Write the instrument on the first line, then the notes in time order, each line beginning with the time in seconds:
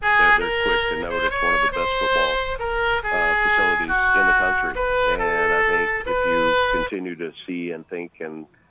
oboe
0.02 G#4
0.40 A#4
1.09 C5
1.30 C#5
1.71 C5
2.59 A#4
3.03 G#4
3.87 F#4
4.75 B4
5.18 A4
6.06 B4